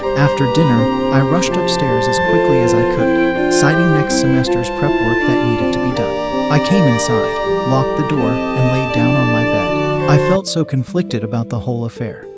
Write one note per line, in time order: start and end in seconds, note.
0.00 0.74 G3
0.00 2.24 G4
0.00 0.39 C5
0.00 1.50 A#5
0.39 0.76 B4
0.76 1.48 C4
0.76 5.20 C5
1.48 1.85 F3
1.48 2.98 A5
1.87 2.25 G3
2.25 2.62 A3
2.25 2.96 F4
2.62 2.98 B3
2.96 3.35 C4
2.96 3.33 E4
2.96 4.46 G5
3.36 3.70 D4
3.36 3.71 F4
3.70 4.07 E4
3.70 4.08 G4
4.08 4.45 C4
4.08 4.45 E4
4.45 5.93 F4
4.45 4.82 F4
4.45 5.95 A5
4.84 5.19 E4
5.19 5.56 D4
5.19 8.16 D5
5.58 5.95 C4
5.94 6.31 A#3
5.94 9.64 G4
5.94 8.16 A#5
6.31 6.68 C4
6.69 7.06 A#3
7.06 7.43 A3
7.44 8.15 G3
8.15 8.90 C4
8.15 8.89 D#5
8.15 10.36 A5
8.89 9.66 D4
8.89 10.00 D5
9.65 10.36 D3
9.65 10.36 F#4
10.00 10.36 C5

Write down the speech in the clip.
After dinner, I rushed upstairs as quickly as I could, citing next semester's prep work that needed to be done. I came inside, locked the door, and laid down on my bed. I felt so conflicted about the whole affair.